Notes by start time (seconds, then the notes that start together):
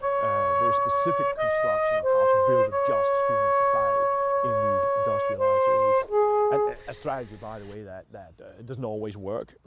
0.00 C#5
1.36 D#5
2.02 C5
2.69 C#5
5.37 C5
6.08 G#4